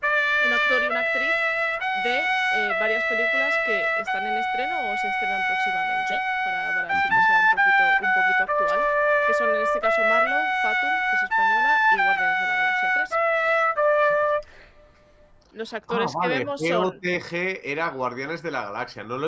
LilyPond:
\new Staff \with { instrumentName = "trumpet" } { \time 4/4 \tempo 4 = 133 d''2 e''2 | fis''2 e''2~ | e''4 fis''2.~ | fis''2.~ fis''16 g''8 a''16~ |
a''8. g''4 fis''4 d''4~ d''16~ | d''4.~ d''16 e''4 fis''4~ fis''16~ | fis''4 a''4. g''8 fis''4~ | fis''4 e''4. d''4. | }